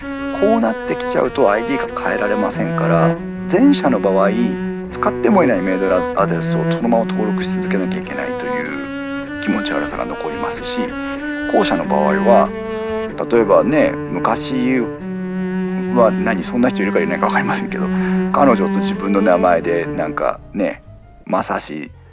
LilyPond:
\new Staff \with { instrumentName = "cello" } { \time 4/4 \tempo 4 = 95 cis'4 b4 ais4 b4 | e4 fis2~ fis8. b,16~ | b,8. b4 e4 fis4~ fis16~ | fis8. b4 cis'4 d'4 ais16~ |
ais8. b8 cis'8 d'4 g4 a16~ | a8. d2. fis16~ | fis2 g2 | fis4 g4 a4 d4 | }